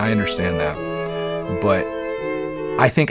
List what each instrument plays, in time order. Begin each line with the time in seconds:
0.00 tuba G#3, horn B3, viola B4, violin E5
0.36 tuba F#3, viola A4, violin D5
0.73 tuba E3, horn E4, viola G#4, violin C#5
1.08 violin D5
1.42 tuba A3, viola A4, violin C5
2.17 tuba D#3, horn F#4
2.56 viola F#4, horn A4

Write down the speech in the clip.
I understand that. But I think